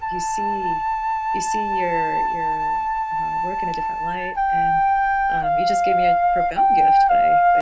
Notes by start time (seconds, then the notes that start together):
0.00 A5
4.35 G5
5.42 F5
6.55 G5
7.09 F5